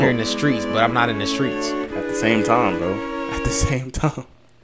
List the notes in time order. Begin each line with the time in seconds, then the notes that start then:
0.00 G#3 B3 E4 D5
0.94 A3 C#4 C#5
1.40 D4 F#4
1.89 D4 E4 G#4 B4
2.81 C#4 A#4 C#5